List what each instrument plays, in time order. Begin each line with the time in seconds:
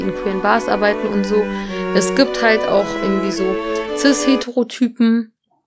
0.00 cello B3, viola D4, violin F#4 B4
0.82 cello A3
1.10 cello G3, violin B4
1.67 cello F#3, viola F#4, violin A#4 C#5
2.19 cello B3, violin B4 D5
2.76 cello G#3, viola E4, violin E5
3.34 cello A3, violin A4 C#5
3.87 cello B3, viola D4, violin D5
4.17 violin G#4